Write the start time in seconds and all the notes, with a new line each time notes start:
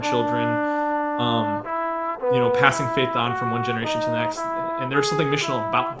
0.00 D4
1.64 E4
2.20 B3
2.70 E4
3.26 F#4
3.83 D#4
4.35 E4
4.92 G#4
5.42 E4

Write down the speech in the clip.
children um you know passing faith on from one generation to the next. And there's something missional about